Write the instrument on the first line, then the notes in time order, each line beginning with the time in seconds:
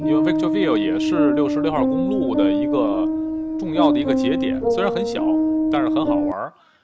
tuba
0.00 D#4
1.14 D4
1.75 C4
2.33 D4
2.90 D#4
3.75 D4
4.03 C4
4.61 A#3
5.16 D#4
6.04 D4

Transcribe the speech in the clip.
因为 Victorville 也是六十六号公路的一个 重要的一个节点。虽然很小，但是很好玩儿。